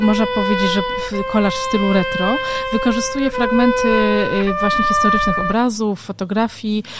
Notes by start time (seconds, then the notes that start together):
0.00 B4
1.12 C5
3.32 B4
4.45 D5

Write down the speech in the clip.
Można powiedzieć, że kolaż w stylu retro. Wykorzystuje fragmenty y, właśnie historycznych obrazów, fotografii.